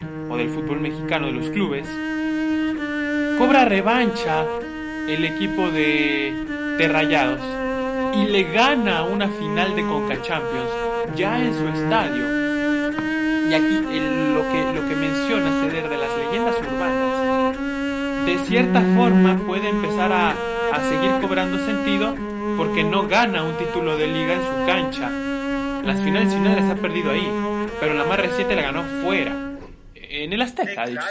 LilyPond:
\new Staff \with { instrumentName = "cello" } { \time 4/4 \tempo 4 = 65 dis2 dis'4 d'4 | ais4 dis'2 d'4 | c'4 ais4 gis4 ais4 | dis4 d'4 dis'4 c'4 |
cis'4 ais4 c'4 cis'4 | fis4 gis4 ais8 c'8 cis'4 | gis4 ais4 c'4 cis'4 | g4 gis4 ais8 b8 cis'4 | }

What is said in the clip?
o del fútbol mexicano de los clubes. Cobra revancha el equipo de Rayados y le gana una final de Conca Champions ya en su estadio. Y aquí lo, que, lo que menciona Ceder de las leyendas urbanas, de cierta forma puede empezar a, a seguir cobrando sentido porque no gana un título de liga en su cancha. Las finales finales ha perdido ahí, pero la más reciente la ganó fuera, en el Azteca, Sí, dicho claro.